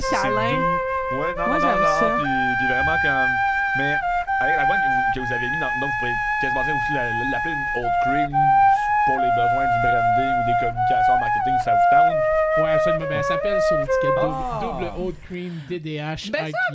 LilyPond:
\new Staff \with { instrumentName = "flute" } { \time 4/4 \tempo 4 = 134 c''2. d''4~ | d''4 g''2.~ | g''4 f''8 g''2 gis''8~ | gis''1~ |
gis''4. f''4 g''4 gis''8~ | gis''8 f''2.~ f''8 | fis''4 gis''8 fis''8 f''4 dis''4~ | dis''4 cis''4 dis''4 c''4 | }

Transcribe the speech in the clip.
câlin. doux. Ouais, non, Moi, non, non, non. puis vraiment comme. Mais avec l'avoine que vous, que vous avez mis, dans- donc vous pourriez quasiment dire aussi la- la- l'appeler une old cream pour les besoins du branding ou des communications marketing, ça vous tente? ouais, absolument. Ben, elle s'appelle sur l'étiquette double, Ah! double Oat Cream DDH Ben, ça.